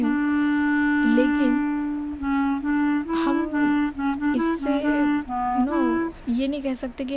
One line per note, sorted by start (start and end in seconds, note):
0.00 2.18 D4
2.18 2.60 C#4
2.60 3.04 D4
3.04 3.48 E4
3.48 3.92 D4
3.94 4.16 C#4
4.16 4.35 D4
4.35 4.57 E4
4.57 4.79 C#4
4.80 5.23 D4
5.25 5.67 B3
5.67 6.10 E4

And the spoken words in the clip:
हूँ। लेकिन हम इससे यू you नो know, ये नहीं कह सकते कि